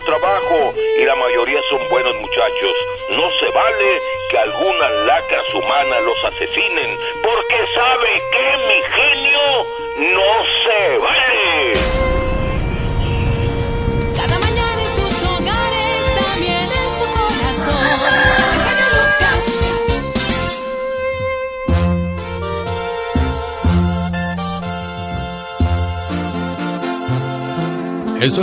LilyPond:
\new Staff \with { instrumentName = "violin" } { \time 4/4 \tempo 4 = 81 b'4 a'8 b'8 c''4 b'4 | c''2 d''4 c''4~ | c''8 ais'2~ ais'8 c''4 | ais'2. c''4~ |
c''4 ais'2.~ | ais'4 c''4 ais'2 | c''4 d''4 ais'4 c''4~ | c''2 ais'2 | }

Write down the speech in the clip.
trabajo y la mayoría son buenos muchachos. No se vale que algunas lacras humanas los asesinen, porque sabe que mi genio no se vale. Cada mañana Esto